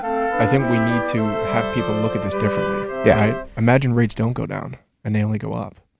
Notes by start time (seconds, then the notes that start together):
0.00 A3 C4 A4 F5
0.29 B3 D4
0.55 C4 E4 G4
0.61 E5
0.88 B3 D5
1.15 A3 A4 C5 E5
1.45 G3
1.74 F3 D5
2.29 G3 G4 B4
2.87 C3 C5 E5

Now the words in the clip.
I think we need to have people look at this differently. Yeah. Right? Imagine rates don't go down and they only go up.